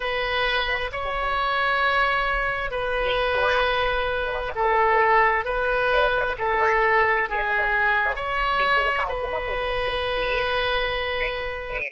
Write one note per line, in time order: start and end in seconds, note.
0.00 0.90 B4
0.92 2.70 C#5
2.70 4.52 B4
4.55 5.45 A4
5.45 6.36 B4
6.38 7.29 A4
7.29 8.15 G#4
8.15 9.06 C#5
9.08 11.81 B4